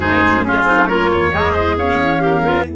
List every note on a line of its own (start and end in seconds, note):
0.00 0.43 G#3
0.00 0.43 D#4
0.00 0.44 G#4
0.00 0.44 C5
0.43 0.63 C#4
0.43 0.66 C#4
0.43 0.87 F4
0.43 0.87 G#4
0.63 0.85 C4
0.63 0.88 D#4
0.87 1.33 A#3
0.87 1.32 F4
0.87 1.09 A#4
0.87 1.31 C#5
1.11 1.52 C#5
1.33 1.76 G#3
1.33 2.18 G#4
1.33 1.77 D#5
1.52 1.75 C5
1.76 2.64 C#4
1.76 2.22 C#5
1.76 2.64 F5
2.18 2.40 G4
2.24 2.64 A#4
2.44 2.64 F4